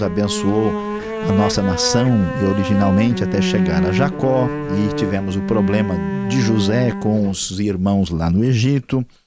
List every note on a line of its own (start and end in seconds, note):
0.00 1.02 G#3
1.02 1.54 A3
1.54 2.05 B3
2.08 3.10 C4
3.10 4.11 F#3
4.11 5.14 D3
5.16 7.23 G3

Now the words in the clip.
abençoou a nossa nação e originalmente até chegar a Jacó e tivemos o problema de José com os irmãos lá no Egito.